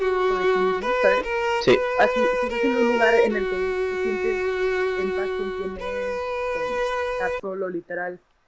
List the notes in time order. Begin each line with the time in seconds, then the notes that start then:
0.00 F#4
0.81 B4
1.23 A#4
1.68 B4
2.49 A#4
3.30 F#4
5.79 B4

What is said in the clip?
sobre ti mismo, ¿sabes? Sí, Así, si estás en un lugar en el que te sientes en paz con quien eres, con estar solo, literal,